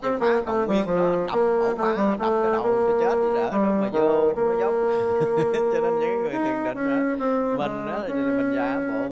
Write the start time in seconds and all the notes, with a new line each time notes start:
0.02 C4
0.19 A#3
0.45 A3
0.67 G3
0.85 F3
1.32 A#3
1.77 A3
1.95 G3
2.18 A3
2.62 A#3
3.50 G3
3.91 D#3
4.35 A#3
6.31 D#4
6.74 C#4
7.18 C4
7.59 G#3
8.07 C#4